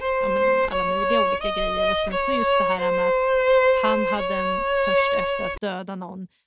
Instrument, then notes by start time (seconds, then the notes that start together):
violin
0.00 C5
0.70 C#5
1.40 D#5
2.11 C#5
2.78 C5
4.17 C#5